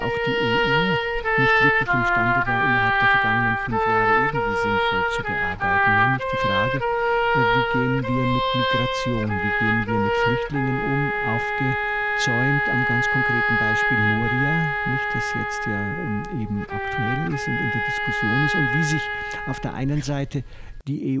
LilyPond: \new Staff \with { instrumentName = "oboe" } { \time 4/4 \tempo 4 = 97 ais'2 a'4 f'4 | g'2 a'4 ais'4~ | ais'8 gis'8 g'4 c''4 ais'4~ | ais'4 c''2 gis'4 |
ais'4 gis'2.~ | gis'1~ | gis'2. g'4 | gis'1 | }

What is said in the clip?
auch die EU nicht wirklich imstande war, innerhalb der vergangenen fünf Jahre irgendwie sinnvoll zu bearbeiten, nämlich die Frage, äh, wie gehen wir mit Migration, wie gehen wir mit Flüchtlingen um, aufgezäumt am ganz konkreten Beispiel Moria, nicht das jetzt ja ähm, eben aktuell ist und in der Diskussion ist und wie sich auf der einen Seite die